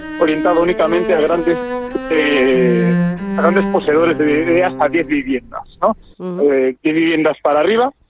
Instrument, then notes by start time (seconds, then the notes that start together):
cello
0.00 D#4
0.66 A3
1.27 B3
1.91 C4
2.53 F3
3.19 G3
3.84 C3